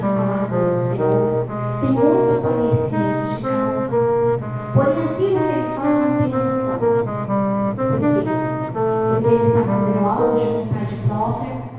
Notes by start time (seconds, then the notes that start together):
0.00 G3
0.49 F3
0.96 D#3
1.47 G#3
1.94 A#3
2.40 D#3
2.91 D#4
3.42 C4
3.90 A#3
4.40 G#3
5.33 D#4
5.81 D4
6.31 C4
6.80 A#3
7.05 G#3
7.27 G3
7.76 C4
8.00 D4
8.24 D#4
8.73 A3
9.21 A#3
9.65 G3
10.16 D#3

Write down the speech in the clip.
a palavra do Senhor, tem muito conhecimento de causa, porém aquilo que ele faz não tem unção. Por quê? Porque ele está fazendo algo de vontade própria,